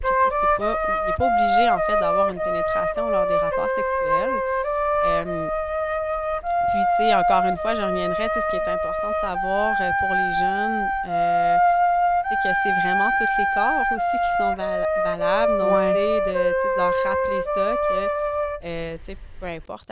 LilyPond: \new Staff \with { instrumentName = "flute" } { \time 4/4 \tempo 4 = 103 c''8 d''8 dis''4 f''4 dis''8 d''8 | dis''4 d''4 c''2 | d''4 dis''2 f''4~ | f''4 dis''2. |
g''2. f''4~ | f''4 g''2. | f''4 dis''4 d''2 | c''2 d''2 | }